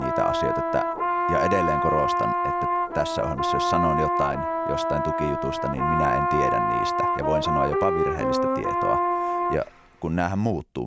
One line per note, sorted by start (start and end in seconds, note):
0.00 0.96 E4
0.98 2.90 F4
2.90 3.37 E4
3.37 4.33 F4
4.33 5.77 E4
5.78 7.20 F4
7.20 7.44 D#4
7.44 7.68 F4
7.71 8.18 G4
8.18 8.63 C4
8.63 9.59 F4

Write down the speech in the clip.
niitä asioita. Että, ja edelleen korostan, että tässä ohjelmassa, jos sanon jotain jostain tukijutusta, niin minä en tiedä niistä. Ja voin sanoa jopa virheellistä tietoa. Ja kun näähän muuttuu